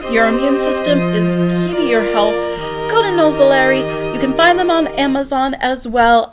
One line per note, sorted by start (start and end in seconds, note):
0.00 0.85 C4
0.00 0.87 G4
0.00 1.70 C5
0.00 1.71 D#5
0.85 1.71 F3
0.85 2.59 F4
1.70 2.56 A#3
1.70 5.13 A#4
1.70 2.57 D5
2.56 5.14 D#3
2.56 5.16 G4
2.56 5.16 D#5